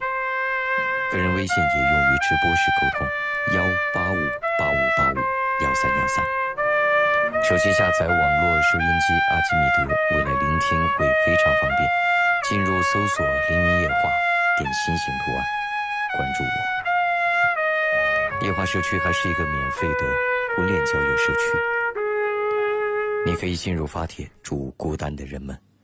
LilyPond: \new Staff \with { instrumentName = "trumpet" } { \time 4/4 \tempo 4 = 82 c''2 f''4 g''4 | d''2 e''4 c''4~ | c''4 d''4 dis''4 f''4 | g''4 f''8 dis''8 cis''4 dis''4 |
f''4 cis''4 dis''4 f''4 | gis''2 fis''4 f''4 | dis''4 cis''2 b'4 | ais'2 gis'2 | }